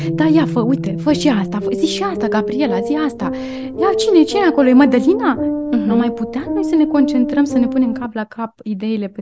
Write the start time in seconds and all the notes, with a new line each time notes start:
0.00 E3
1.09 F3
1.60 G3
2.13 G#3
2.66 A#3
3.20 C4
3.75 A3
4.31 A#3
4.80 C4
5.37 D4
5.87 A#3
6.45 D#4
6.94 D4
7.49 C4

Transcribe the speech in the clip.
Da, ia, fă, uite, fă și asta, fă, zi și asta, Gabriela, zi asta. Ia, cine, cine acolo? E Mădălina? Uh-huh. Am mai putea noi să ne concentrăm, să ne punem cap la cap ideile pe